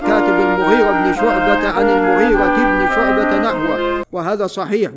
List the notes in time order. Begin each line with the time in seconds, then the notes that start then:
0.00 D4 F4 A#4 F5
0.58 D#4 G5
0.89 D4
1.14 G#3 D#4 C5 F5
1.56 G#5
1.72 A#3 D4 A#4 F5
2.02 G#4
2.32 B3 G4 G5
2.87 C4 D#5
3.17 D4
3.47 G#3 D#4 C5
3.74 F4